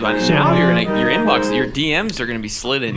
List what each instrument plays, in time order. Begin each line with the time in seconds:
0.00 cello G#3, clarinet D#4 C5, flute G#4
0.18 cello F#3
0.42 cello F3, clarinet F4 D5
0.82 cello G3, clarinet D#4 D#5, flute A#4
1.06 cello D#3
1.26 cello G#3, clarinet C5
1.45 flute G#4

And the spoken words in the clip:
but So- now you're gonna your inbox, your DMs are gonna be slid into.